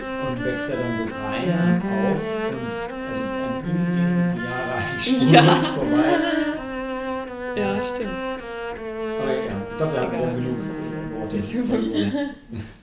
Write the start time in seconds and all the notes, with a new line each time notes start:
0.00 C4
0.37 D4
0.71 E4
1.10 C4
1.45 F3
1.80 G3
2.17 A3
2.52 A#3
2.89 C4
3.64 F3
4.36 F4
5.07 C4
5.87 D4
6.57 C4
7.27 B3
8.04 C4
8.39 A#3
8.76 A3
9.51 A#3
10.22 D#3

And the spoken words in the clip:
und wächst da dann so rein Ja. und auf und also an ihm gehen die Jahre eigentlich spurlos Ja. vorbei. Ja, stimmt. Aber ja, ich glaube, wir haben, wir haben genug Worte